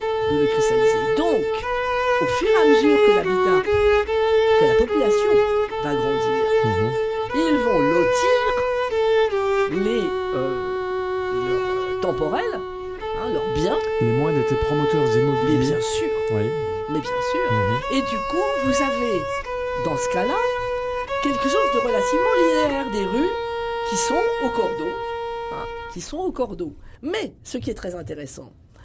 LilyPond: \new Staff \with { instrumentName = "violin" } { \time 4/4 \tempo 4 = 74 a'2 b'4 a'8 gis'8 | fis'8 gis'8 a'4 gis'4 a'4~ | a'4 b'2 a'8 g'8 | fis'1 |
a'1~ | a'4 b'4 cis''2 | b'2 cis''4 b'4 | ais'1 | }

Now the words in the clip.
de le cristalliser. Donc, au fur et à mesure que l'habitat, que la population va grandir, Mhm. Ils vont lotir les euh, leurs euh, temporels, hein, leurs biens, Les moines étaient promoteurs mais immobiliers. bien sûr, Oui. mais bien sûr. Mhm. Et du coup, vous avez, dans ce cas-là, quelque chose de relativement linéaire, des rues qui sont au cordeau, hein, qui sont au cordeau. Mais ce qui est très intéressant,